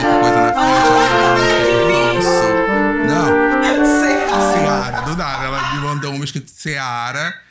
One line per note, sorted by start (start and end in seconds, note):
0.00 0.53 D4
0.00 0.53 F4
0.00 0.54 A4
0.00 0.55 F5
0.53 0.80 C4
0.53 1.07 D#4
0.53 1.85 C5
0.53 1.08 G5
0.81 1.08 A#3
1.08 1.60 A3
1.08 2.40 F4
1.08 1.36 F5
1.36 1.60 D#5
1.60 2.14 A#3
1.60 2.13 D5
1.85 2.12 A#4
2.13 2.66 F3
2.13 3.21 A4
2.13 2.67 C5
2.40 2.67 E4
2.66 2.93 G3
2.66 3.76 A#4
2.72 4.27 D4
2.96 3.23 A3
3.21 3.49 A#3
3.21 3.75 G4
3.49 3.75 C4
3.76 4.29 D4
3.76 4.29 F#4
3.76 4.02 A4
4.05 4.85 G4
4.27 4.85 G3
4.27 4.80 A#3
4.27 4.82 D4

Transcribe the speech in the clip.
escrito coisa na frente, ela me deu um escrito ranço. Não, Será? Seara, do nada. Ela me mandou uma escrito Seara.